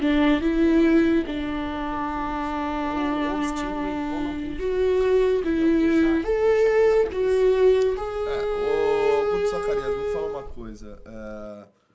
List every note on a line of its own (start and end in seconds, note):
0.00 0.41 D4
0.41 1.24 E4
1.26 4.59 D4
4.59 5.42 F#4
5.44 6.23 E4
6.23 7.07 A4
7.12 7.95 F#4
7.97 10.47 G#4